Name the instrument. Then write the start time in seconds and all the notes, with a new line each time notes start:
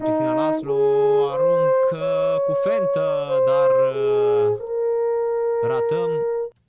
horn
0.00 D#4
0.65 G#4
1.30 C5
1.97 C#5
3.28 C5
3.91 G#4
4.59 A#4